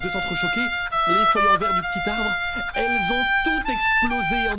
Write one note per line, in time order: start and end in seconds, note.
0.00 0.90 F5
0.91 1.35 E5
1.35 1.57 D5
1.60 1.81 E5
1.81 2.72 F5
2.73 3.64 G5
3.64 4.09 A5
4.09 4.55 G5